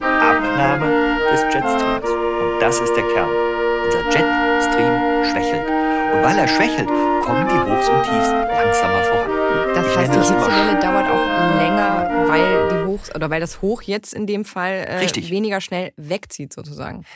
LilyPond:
<<
  \new Staff \with { instrumentName = "flute" } { \time 4/4 \tempo 4 = 149 dis''4 f''2 g''4 | f''8 dis''8 d''2.~ | d''2 f''2~ | f''2 g''2~ |
g''8 gis''8 ais''4 gis''4 g''4 | f''2. dis''4~ | dis''4 f''4 g''2 | f''2~ f''8 dis''4. | }
  \new Staff \with { instrumentName = "oboe" } { \time 4/4 g'4 c''8 gis'8 ais'2 | c''4 ais'2.~ | ais'1~ | ais'1~ |
ais'2 c''8 d''8 dis''4~ | dis''4 d''2 ais'4 | c''4 ais'2 c''4~ | c''2 ais'2 | }
  \new Staff \with { instrumentName = "clarinet" } { \time 4/4 dis'2 d'4 dis'4 | c'4 f'2.~ | f'2 d'2~ | d'2 dis'2~ |
dis'4 f'4 dis'8 f'8 g'4 | c'4 ais'2 g'4~ | g'4 f'4 dis'2~ | dis'2 d'4 g'4 | }
  \new Staff \with { instrumentName = "bassoon" } { \time 4/4 c'8 ais8 gis8 f8 ais4 dis4 | a4 ais2.~ | ais1~ | ais2 dis'4 dis4 |
dis'4 d'4 c'4. ais8 | a4 ais2 dis'4 | c'4 d'4 dis'8 d'8 c'8 ais8 | gis8 g8 gis8 f8 ais4 dis4 | }
>>